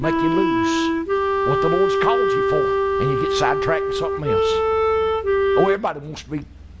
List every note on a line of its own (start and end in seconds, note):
0.01 1.06 E4
1.06 4.22 G4
4.22 5.23 A4
5.23 5.76 G4